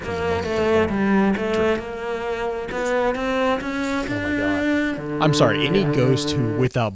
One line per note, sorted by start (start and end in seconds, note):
0.03 0.43 A#3
0.43 0.88 A3
0.89 1.34 G3
1.36 1.78 A3
1.78 2.68 A#3
2.71 3.15 B3
3.15 3.60 C4
3.60 4.06 C#4
4.07 4.97 D4
4.97 6.66 D3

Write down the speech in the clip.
from the moment they're born. Drifter. This Oh my god. I'm sorry, any Yeah. ghost who without